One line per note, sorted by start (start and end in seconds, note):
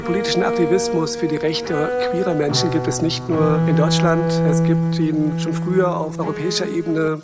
0.00 1.67 A#3
1.68 2.50 B3
2.50 3.33 B2
3.34 6.25 E3
6.25 7.08 G#3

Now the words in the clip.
politischen Aktivismus für die Rechte queerer Menschen gibt es nicht nur in Deutschland. Es gibt ihn schon früher auf europäischer Ebene.